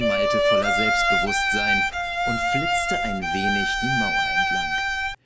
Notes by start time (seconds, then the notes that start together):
0.00 D5
0.63 F5
1.26 G5
1.92 F5
3.21 G5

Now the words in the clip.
Malte voller Selbstbewusstsein und flitzte ein wenig die Mauer entlang.